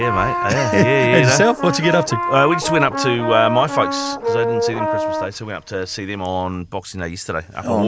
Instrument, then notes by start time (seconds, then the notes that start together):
trombone
0.00 F4
0.54 D#4
1.57 C#4
1.82 D#4
2.09 F4
2.64 D#4
2.92 C#4
3.18 D#4
3.67 C#4
4.20 A#3
4.77 D#4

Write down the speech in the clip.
yeah, mate. Yeah, yeah, yeah. and know. yourself, what you get up to? Uh, we just went up to uh, my folks because I didn't see them Christmas Day, so we went up to see them on Boxing Day yesterday up Oh, in